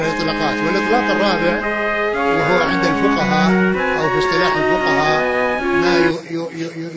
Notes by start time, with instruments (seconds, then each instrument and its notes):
0.00 cello G#3, viola D#4, trumpet C5 G#5
1.61 viola G#4, trumpet D#5
2.13 cello C#4, trumpet C#5 F5
2.42 cello B3
2.64 cello A#3, viola C#4, trumpet F#5
2.92 cello G#3
3.19 cello F#3, viola F#4, trumpet B4
3.48 trumpet A#4
3.73 cello C4, trumpet B4 G#5
3.99 cello F#4, trumpet C#5 A#5
4.26 cello F4
4.53 cello D#4, trumpet D#5
4.79 cello C#4
5.04 cello B3, trumpet G#5
5.58 cello C#4, viola F4, trumpet C#5
5.85 trumpet B4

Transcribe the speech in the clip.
الإطلاقات. والإطلاق الرابع وهو عند الفقهاء أو في اصطلاح الفقهاء ما